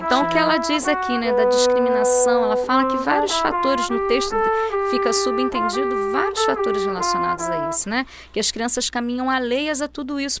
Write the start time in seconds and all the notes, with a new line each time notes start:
0.00 E4
0.84 F#4
1.23 B3
2.67 C4
3.07 D4
3.29 E4
3.50 F4
3.89 G4
4.30 A4
4.70 G4
5.53 F4
5.73 G4
6.35 A4
6.56 G4
6.99 F4
7.39 E4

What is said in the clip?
Então, então, o que ela diz aqui, né, da discriminação, ela fala que vários fatores no texto fica subentendido vários fatores relacionados a isso, né? Que as crianças caminham alheias a tudo isso.